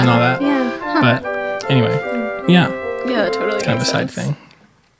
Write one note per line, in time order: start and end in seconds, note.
0.00 0.39 F3
0.00 0.38 A4
0.00 0.81 C5
0.00 0.39 F5
0.39 0.81 E4
0.39 0.79 G4
0.39 0.80 G5
0.79 1.01 D4
0.79 1.20 F4
0.79 1.00 F5
0.79 1.21 A5
1.00 1.20 C4
1.00 1.20 E5
1.20 1.60 B3
1.20 1.62 G4
1.20 1.64 D5
1.20 1.62 G5
1.61 2.02 A3
1.61 2.01 A4
1.61 2.03 C5
1.61 2.43 F5
2.01 2.40 B3
2.01 3.22 G4
2.01 2.43 D5
2.40 2.81 C4
2.40 3.85 C5
2.40 3.24 E5
2.82 3.22 A#3
3.23 3.64 A3
3.23 3.66 C4
3.23 3.60 F5
3.60 4.03 C4
3.60 4.03 E4
3.60 4.01 G5
3.85 4.03 A#4